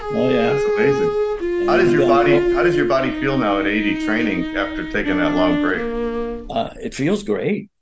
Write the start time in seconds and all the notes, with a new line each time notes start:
0.00 G#4
1.40 F4
2.97 D#4
5.04 D4
5.74 A#3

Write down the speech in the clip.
Oh yeah. That's amazing. And how does your body? How does your body feel now at 80 training after taking that long break? Uh, it feels great.